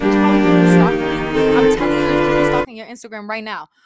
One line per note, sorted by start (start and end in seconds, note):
0.00 0.44 G3
0.00 1.32 A#3
0.00 0.88 D4
0.00 1.33 G4
0.44 0.88 F3
0.88 1.76 D#3
0.88 1.77 D#4
1.32 1.76 C4
1.32 1.77 A4
1.77 2.65 D3
1.77 2.65 D4
1.77 2.65 F4
1.77 2.65 B4